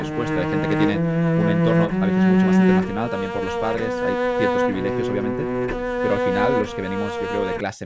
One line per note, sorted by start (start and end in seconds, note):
0.00 0.94 D#3
0.94 1.89 E3
1.90 2.83 F#3
2.83 3.78 A#3
3.78 4.73 B3
4.73 5.68 B2
5.71 6.64 B3
6.64 7.59 A#3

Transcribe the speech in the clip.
expuesto. Hay gente que tiene un entorno a veces mucho más internacional, también por los padres, hay ciertos privilegios obviamente, pero al final los que venimos yo creo de clase